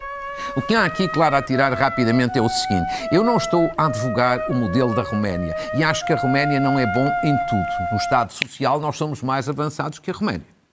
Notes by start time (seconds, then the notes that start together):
0.00 C#5
0.74 D#5
1.50 E5
2.25 F#5
2.98 E5
3.76 D#5
4.49 C#5
5.25 D#5
6.00 F5